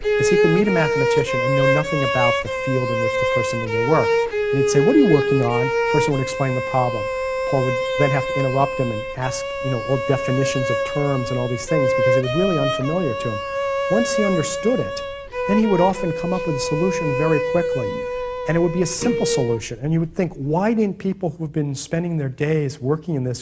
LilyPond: \new Staff \with { instrumentName = "violin" } { \time 4/4 \tempo 4 = 98 gis'4 ais'4 c''4 cis''4 | c''2 ais'4 gis'4~ | gis'4 ais'4 c''2~ | c''2. cis''4~ |
cis''2. c''4 | dis''4 cis''2.~ | cis''4 b'8 ais'8 b'2~ | b'2. ais'4 | }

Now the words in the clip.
is he could meet a mathematician and know nothing about the field in which the person did their work. And he'd say, What are you working on? Person would explain the problem. Paul would then have to interrupt him and ask, you know, all definitions of terms and all these things because it was really unfamiliar to him. Once he understood it, then he would often come up with a solution very quickly. And it would be a simple solution. And you would think, why didn't people who've been spending their days working in this,